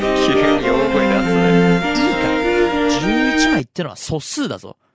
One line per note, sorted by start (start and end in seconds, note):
0.00 0.31 C4
0.00 0.31 D#4
0.00 0.60 G4
0.00 0.60 D#5
0.31 0.61 A#3
0.31 0.62 D4
0.61 0.91 A3
0.61 1.82 C4
0.61 1.21 C5
0.61 3.01 F5
0.92 1.22 G3
1.23 1.81 F3
1.23 1.80 A4
1.80 2.10 A#3
1.80 2.12 D4
1.80 3.60 A#4
2.10 2.40 C4
2.10 2.43 D#4
2.42 2.71 D4
2.42 2.71 F4
2.71 3.01 A#3
2.71 3.00 D4
3.00 3.60 D#4
3.00 3.60 G5